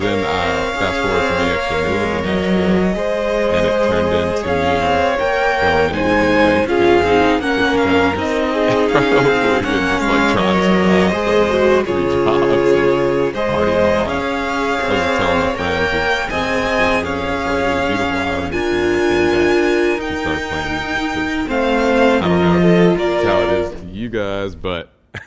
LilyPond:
<<
  \new Staff \with { instrumentName = "violin" } { \time 4/4 \tempo 4 = 81 f''2. dis''4~ | dis''2 f''4 g''4 | gis''4 f''4 fis''8 f''8 dis''4 | f''4 fis''8 f''8 dis''2 |
cis''2 dis''4 f''4~ | f''4 g''4 gis''4 f''4~ | f''4 gis''2 g''4~ | g''4 f''4 dis''4 d''4 | }
  \new Staff \with { instrumentName = "violin" } { \time 4/4 cis''1 | c''2 cis''2 | c''4 gis'4 ais'4. gis'8~ | gis'4 cis''2 c''4 |
gis'2 c''4 cis''4~ | cis''2 dis''4 cis''4~ | cis''4 ais'2.~ | ais'4 c''4 ais'8 a'8 ais'4 | }
  \new Staff \with { instrumentName = "viola" } { \time 4/4 ais'4 gis'4 ais'2 | gis'2. ais'4 | dis'4 f'8 dis'8 cis'4 dis'4~ | dis'4 cis'4 ais'4 gis'8 fis'8 |
f'2 gis'2~ | gis'4 ais'4 gis'2~ | gis'4 f'2 dis'4~ | dis'4 c'4 f'2 | }
  \new Staff \with { instrumentName = "cello" } { \time 4/4 ais8 c'8 cis'8 c'8 ais8 gis8 fis4 | gis2 cis'8 c'8 ais4 | gis4 cis'8 c'8 ais4 c'4 | cis'8 c'8 ais8 gis8 fis4 gis4 |
cis2 gis4 cis'4 | c'4 ais4 c'4 cis'4~ | cis'4 d'2 dis'4~ | dis'4 a4 f4 ais4 | }
>>